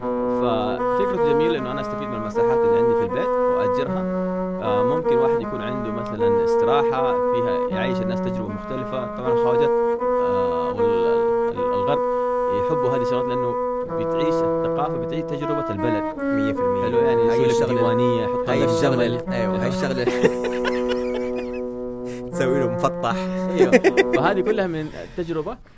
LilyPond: \new Staff \with { instrumentName = "bassoon" } { \time 4/4 \tempo 4 = 78 b,4 b8 ais8 gis4 ais4 | b4 fis4 b8 ais8 gis4 | ais4 b4 fis4 gis4 | ais4 b4 ais4 b4~ |
b2 e2 | e'8 dis'8 cis'8 b8 ais4 b4 | e4 fis4 b,2~ | b,4 f4 fis4 b,4 | }